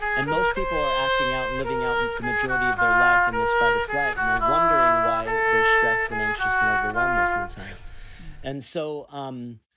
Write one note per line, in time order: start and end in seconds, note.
0.00 0.26 G#4
0.26 0.54 A#4
0.55 1.64 C5
1.64 2.19 A#4
2.22 2.48 G#4
2.48 2.76 F#4
2.76 3.32 F4
3.32 3.87 A#4
3.88 4.15 G#4
4.16 4.39 F#4
4.39 5.23 E4
5.25 6.09 A4
6.10 6.38 G#4
6.38 6.93 F#4
6.93 7.49 F4